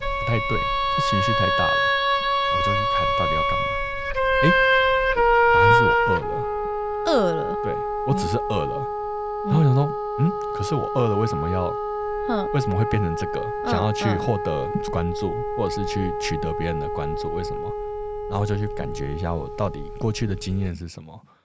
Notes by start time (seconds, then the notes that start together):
0.00 C#5
4.14 C5
5.15 A#4
6.21 G#4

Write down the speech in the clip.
不太对，这情绪太大了，我就去看到底要干嘛。哎，我答案是我饿了，饿了。对，我只是饿了，嗯、然后想说，嗯，可是我饿了，为什么要？哼为什么会变成这个？想要去获得关注，嗯、或者是去取得别人的关注？为什么？然后就去感觉一下，我到底过去的经验是什么？